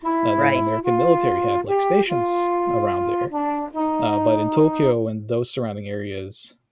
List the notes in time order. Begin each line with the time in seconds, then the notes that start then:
0.02 E4
0.82 F4
1.64 G4
2.05 F4
3.29 D4
3.71 D#4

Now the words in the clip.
Uh, the Right. American military had like stations around there. Uh, but in Tokyo and those surrounding areas,